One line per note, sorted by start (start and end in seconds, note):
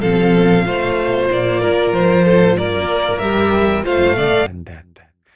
0.00 0.66 F3
0.00 0.64 C4
0.00 0.64 A4
0.00 1.28 F5
0.64 1.29 A3
0.64 3.20 F4
0.64 1.60 C5
1.31 1.92 A#3
1.31 1.93 D5
1.60 2.24 A#4
1.92 2.56 F3
1.92 2.57 C5
2.24 2.56 A4
2.57 3.21 A#3
2.57 3.84 A#4
2.57 3.18 D5
3.18 3.85 G3
3.18 3.83 G4
3.18 3.82 E5
3.83 4.46 A3
3.83 4.15 F4
3.83 4.16 C5
3.83 4.46 F5
4.16 4.46 A4
4.16 4.46 D5